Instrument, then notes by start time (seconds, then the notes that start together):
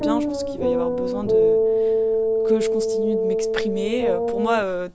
tuba
0.00 D4
0.27 C#4
0.60 B3
1.26 A3
3.99 A#3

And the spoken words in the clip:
bien. Je pense qu'il va y avoir besoin de que je continue de m'exprimer. Pour moi,